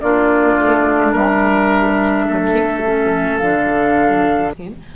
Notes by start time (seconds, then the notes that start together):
0.00 A#3 D4 F4 D5
0.58 A3
1.11 G3 A#4 E5
2.27 A3 A4
2.84 C#4
3.37 D3 D4 F5